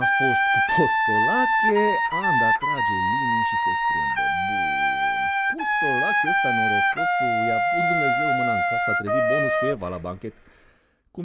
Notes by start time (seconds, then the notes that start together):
0.00 G5
0.68 A5
1.74 A#5
2.10 B5
2.22 A5
2.61 B5
2.77 A#5
4.15 G5
5.58 G#5
6.25 G5
6.96 F5
9.06 D#5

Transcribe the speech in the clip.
a fost cu Postolache, Anda trage linii și se strâmbă. Bun, Postolache ăsta norocosul i-a pus Dumnezeu mâna în cap, s-a trezit bonus cu Eva la banchet. Cum